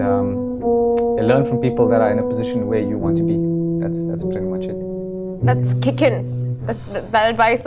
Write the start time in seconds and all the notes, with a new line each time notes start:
0.00 B3
0.61 A#3
1.78 B3
2.99 E3
4.21 F#3
5.41 B2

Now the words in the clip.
um, learn from people that are in a position where you want to be. That's that's pretty much it. That's kicking. That, that, that advice